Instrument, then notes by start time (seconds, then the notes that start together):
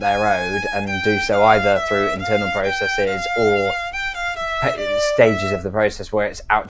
violin
0.00 G#5
0.86 G5
1.33 F5
1.75 E5
2.19 F5
2.64 G5
3.06 F5
3.92 G5
4.14 F5
4.36 E5
4.77 D5
5.21 E5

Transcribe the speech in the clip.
they're owed and do so either through internal processes or pa- stages of the process where it's out